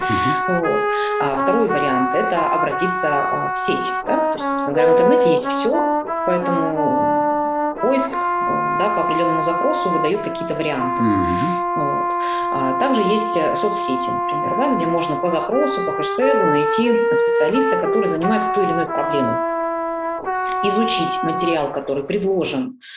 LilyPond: \new Staff \with { instrumentName = "trombone" } { \time 4/4 \tempo 4 = 89 fis'4 gis'4 cis'8 fis'4 f'8 | fis'2 dis'8 cis'8 b4 | cis'8 d'8 e'8 cis'8 d'4. e'8 | f'2. e'4 |
f'1~ | f'2. g'4 | a'4 ais'4 a'8 g'8 fis'4 | e'2 fis'2 | }